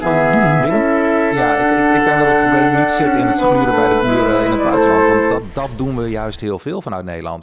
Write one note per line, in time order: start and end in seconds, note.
0.00 0.68 E3
0.00 0.66 B3
0.00 0.68 G#4
0.00 1.34 E5
0.66 1.34 C#4
0.66 1.34 E4
0.66 3.37 A4
1.34 2.02 D4
1.34 4.06 D4
1.34 4.03 F#5
2.04 2.71 D3
2.71 3.02 D4
3.02 3.35 C#4
3.37 3.70 B3
3.37 4.72 B4
3.70 4.04 A3
4.03 4.71 G#3
4.03 5.41 E4
4.03 4.53 E5
4.57 4.71 D5
4.71 5.38 A3
4.71 5.42 A4
4.71 5.38 C5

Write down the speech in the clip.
gaan doen. Willem? Ja, ik, ik, ik, denk dat het probleem niet zit in het gluren bij de buren in het buitenland. Want dat, dat doen we juist heel veel vanuit Nederland.